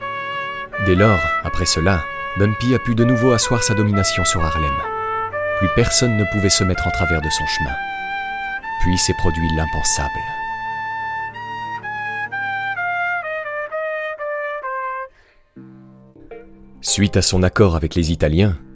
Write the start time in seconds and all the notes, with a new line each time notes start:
0.00 C#5
0.72 D5
0.96 E5
1.43 C#5
2.98 D5
3.42 B4
3.92 E5
4.38 C#5
4.83 A4
5.32 D5
5.79 E5
6.73 F5
7.21 A5
7.67 G5
8.62 A5
11.33 A#5
11.82 G#5
12.30 G5
12.76 F5
13.22 D#5
13.44 D5
13.71 D#5
14.18 D5
14.63 C5